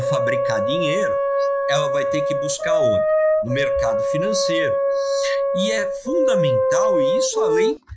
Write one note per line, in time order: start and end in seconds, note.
0.00 2.57 C#5
2.59 3.44 D#5
3.46 6.04 C#5
6.05 7.32 C5
7.32 7.75 A4